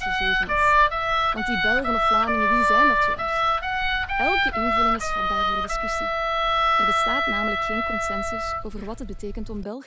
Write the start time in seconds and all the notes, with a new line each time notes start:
0.00 F#5
0.48 D5
0.90 E5
1.36 F#5
1.83 E5
2.26 D5
3.17 E5
3.61 F#5
4.08 G5
4.52 E5
5.00 D#5
5.68 E5